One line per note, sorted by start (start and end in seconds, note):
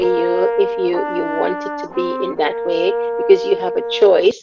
0.00 0.93 A#3
0.94 1.89 D4
1.93 2.36 C4
2.36 4.25 A#3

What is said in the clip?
you if you you want it to be in that way because you have a choice,